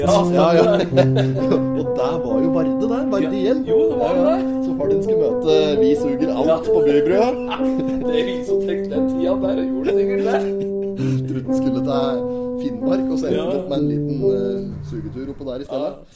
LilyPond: \new Staff \with { instrumentName = "tuba" } { \time 4/4 \tempo 4 = 131 f2 c4 c'4 | b4 c'2. | a8 b8 c'4. g8 a8 b8 | g8 a8 b8 c'8 b8 a4 b8~ |
b8 c'4 b4 g4 c'8~ | c'4. g2~ g8 | c4 c'4 b2 | c'4 fis4 d4 g4 | }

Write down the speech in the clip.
Ja, ja, og der var jo Varde der. Varde IL. jo, det var det. Så far din skulle møte Vi suger alt på Bybrua. Drev Isotex den tida der, og gjorde det sikkert det. Trodde han skulle til Finnmark, og så endte han Ja. opp med en liten uh, sugetur oppå der i Ja, stedet.